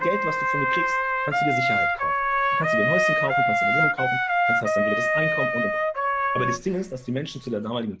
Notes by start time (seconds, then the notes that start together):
0.00 C5
1.31 F5
1.98 C#5
2.62 D#5
3.28 F5
3.97 F#5
4.28 F5
4.64 D#5
5.94 C#5